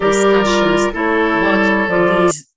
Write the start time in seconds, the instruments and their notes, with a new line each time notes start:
0.00 bassoon G3, clarinet G4, oboe A#4, flute D5
0.44 clarinet F4
0.93 bassoon A3, clarinet E4, oboe A4, flute C#5
1.42 bassoon G3
1.87 bassoon F3, clarinet F4, flute D5